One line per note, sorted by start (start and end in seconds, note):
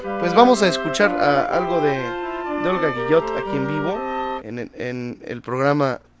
0.00 0.52 G3
0.00 0.98 G4
0.00 0.50 B4
0.00 0.52 F5
0.51 0.98 C4
0.51 0.99 C5
0.51 1.02 E5
0.98 1.47 D4
0.98 1.46 F4
0.98 1.48 B4
0.98 1.50 F5
1.46 1.97 E4
1.46 1.95 G4
1.46 2.44 C5
1.46 1.96 G5
1.95 2.93 F4
1.95 2.21 F4
1.95 2.94 A5
2.21 2.46 E4
2.44 2.71 D4
2.44 3.18 D5
2.72 2.93 C4
2.93 3.18 A#3
2.93 4.41 G4
2.93 3.91 A#5
3.18 3.42 A3
3.18 3.45 C5
3.44 3.93 G3
3.44 3.93 A#4
3.91 4.41 C4
3.91 4.41 D#5
3.91 4.40 A5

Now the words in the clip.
Pues vamos a escuchar a- algo de, de Olga Guillot aquí en vivo, en, en el programa